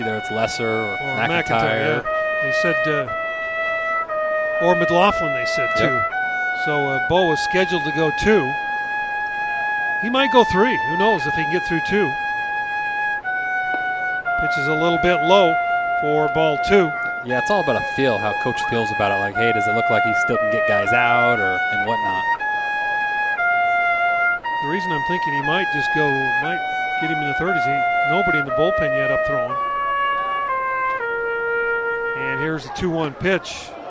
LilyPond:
\new Staff \with { instrumentName = "trumpet" } { \time 4/4 \tempo 4 = 59 fis''2 dis''4 e''4 | dis''4 e''4 fis''4 gis''4~ | gis''2 a''4 gis''4~ | gis''4 fis''4 f''2~ |
f''4 gis''2 f''4 | dis''8 f''8 fis''8 ais''8 gis''4 f''4 | ais''4 gis''4 fis''4 f''4 | dis''4 cis''4 c''8 ais'4. | }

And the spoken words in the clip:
Either it's Lesser or, Or McIntyre. McIntyre. yeah. They said, uh, or McLaughlin, they said too. Yep. So uh, Bo was scheduled to go two. He might go three. Who knows if he can get through two? Pitch is a little bit low for ball two. Yeah, it's all about a feel, how coach feels about it. Like, hey, does it look like he still can get guys out or and whatnot? The reason I'm thinking he might just go, might get him in the third is he nobody in the bullpen yet up throwing. And here's a 2 1 pitch.